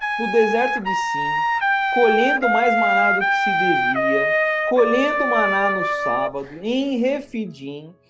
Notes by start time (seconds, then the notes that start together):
0.00 G#5
0.84 A#5
1.60 G5
2.41 F5
3.20 G5
3.94 D#5
4.76 D5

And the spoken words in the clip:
no deserto de Sim, colhendo mais maná do que se devia, colhendo maná no sábado, em Refidim,